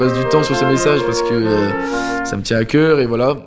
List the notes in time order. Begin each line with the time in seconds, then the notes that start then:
0.00 C4 G4 C5 D#5
0.23 A#3
0.48 A3 F4 F5
0.72 F3 D#5
0.93 A#3 C#5
1.16 A#4
1.41 F3 D#4 A4 C5
1.64 C#4 A#4
1.89 A#2 F4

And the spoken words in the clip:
du temps sur ce message parce que euh, ça me tient à cœur et voilà.